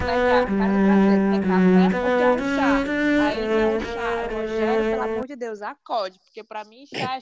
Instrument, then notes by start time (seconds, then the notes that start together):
cello
0.00 B3
0.47 G3
1.43 F#3
1.92 B3
2.39 C#4
2.86 D4
3.32 A3
3.84 A#3
4.29 A3